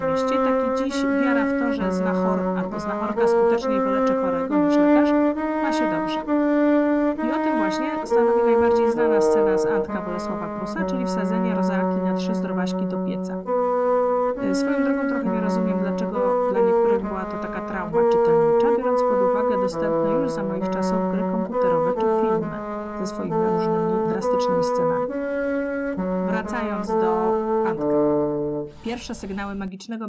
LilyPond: \new Staff \with { instrumentName = "bassoon" } { \time 4/4 \tempo 4 = 67 c'4 cis'4 fis4 gis8 ais8 | c'4 d'4 dis'4 d'4 | dis'4 ais4 dis4 gis4 | fis2. b4 |
cis'4 fis4 b8 ais8 gis4 | ais4 b4 e4 fis4 | b8 a8 gis4 a4 b4 | cis'4 fis8 gis8 a4 d4 | }